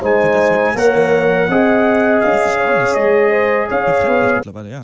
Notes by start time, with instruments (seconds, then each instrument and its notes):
0.00 tuba G#3, trombone D#4, horn C5, trumpet G#5
0.74 tuba A#3, trombone A#4, horn C#5, trumpet F#5
1.48 tuba C4, trombone G#4, horn D#5
2.20 tuba C#4, trumpet F5
2.57 horn C#5
2.93 tuba G#3, trumpet D#5
3.30 horn C5
3.68 tuba C#4, horn C#5, trumpet F5
4.07 tuba B3